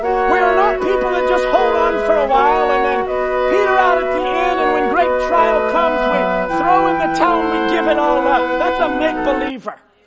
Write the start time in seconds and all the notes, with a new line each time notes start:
0.00 A#3 F#4 C#5 F#5
0.40 E5
0.77 B3 B4 D#5
1.53 A#3 G#4
1.90 G#3 E5
2.27 A#3 F#4 C#5 F#5
3.06 B3 B4 D#5
3.82 E5
4.18 C#5 F#5
4.57 A#3
4.96 B3 B4 D#5
5.34 A3
5.70 G#3 B3 E5
6.11 F#3
6.48 E3 E4 G5
7.20 A3 C5 F#5
7.98 B3 B4
8.75 B2 D#4
9.15 A4